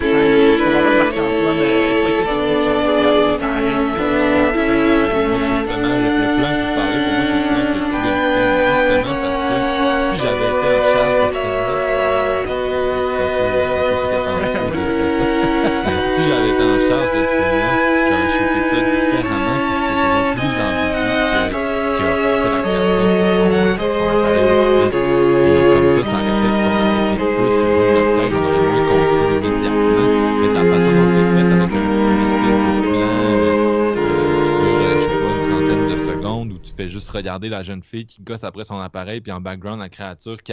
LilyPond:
<<
  \new Staff \with { instrumentName = "violin" } { \time 4/4 \tempo 4 = 53 a'8 b'8 cis''4 d''4 e''4~ | e''4 fis''2 g''4 | fis''4 d''4 e''4 dis''4~ | dis''4 fis''2 gis''4~ |
gis''4 a''4 gis''8 fis''8 e''4 | dis''8. fis''16 dis''4 cis''4 dis''4 | c''4 ais'4 gis'2 | ais'4 c''4 ais'2 | }
  \new Staff \with { instrumentName = "violin" } { \time 4/4 e'4 a'4. gis'8 a'4~ | a'2. b'4 | cis''4 b'4 cis''4 b'4~ | b'4 ais'4 b'2~ |
b'4 cis''4 dis''4 cis''4~ | cis''4 c''4 gis'4 ais'4 | gis'4 g'4 dis'4 f'4 | dis'2 f'4 dis'4 | }
  \new Staff \with { instrumentName = "viola" } { \time 4/4 cis'8 d'8 e'4 d'4 cis'8 d'8 | e'8 cis'8 d'2. | cis'4 fis'2.~ | fis'4 e'4 fis'4 e'4~ |
e'2 dis'4 gis'4 | a'4 gis'8 fis'8 f'4 dis'4~ | dis'2 c'2 | ais4 gis2 g4 | }
  \new Staff \with { instrumentName = "cello" } { \time 4/4 a2 b4 a8 b8 | cis'8 a8 d'4 cis'4 b4 | ais4 b4 ais4 b4~ | b4 cis'4 dis'4 e'4 |
dis'4 cis'4 c'4 cis'4 | fis4 gis4 cis4 g4 | gis4 dis4 gis4 f4 | g4 gis4 d4 dis4 | }
>>